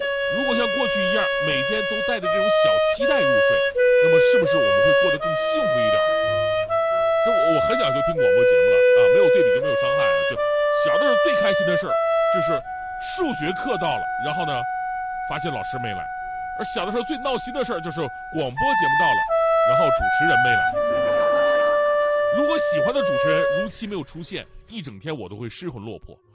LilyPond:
\new Staff \with { instrumentName = "clarinet" } { \time 4/4 \tempo 4 = 81 cis''2. dis''4 | cis''4 b'4 cis''4 dis''4~ | dis''4 e''2 b'4~ | b'4 cis''4 d''2 |
e''4 fis''2.~ | fis''1~ | fis''4 a''4 e''4 fis''4 | d''2. cis''4 | }